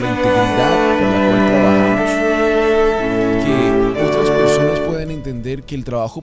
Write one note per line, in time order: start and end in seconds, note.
0.00 0.49 B3
0.00 2.97 D4
0.00 1.97 B4
0.00 0.99 F#5
0.49 0.98 A3
0.98 1.97 G3
0.98 3.94 E5
1.98 2.96 A3
1.98 3.45 A4
2.97 3.93 A2
2.97 3.95 C#4
3.46 3.95 G4
3.93 4.91 D3
3.93 4.94 A3
3.93 4.96 F#4
3.93 4.92 D5